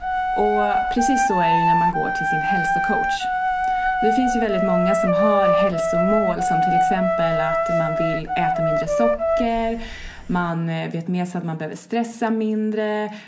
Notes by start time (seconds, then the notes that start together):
0.00 F#5
0.96 G5
1.28 A5
1.92 G5
3.18 F#5
4.46 E5
5.07 D5
5.71 E5
6.36 F#5
6.95 E5
8.26 F#5
8.54 E5
8.86 D5
9.18 E5